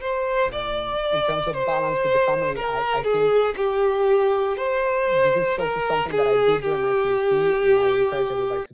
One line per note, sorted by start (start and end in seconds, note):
0.00 0.51 C5
0.51 1.53 D5
1.53 2.55 C5
2.55 3.03 A#4
3.03 3.54 G#4
3.56 4.57 G4
4.57 5.58 C5
5.58 6.09 A#4
6.11 6.61 G#4
6.61 8.65 G4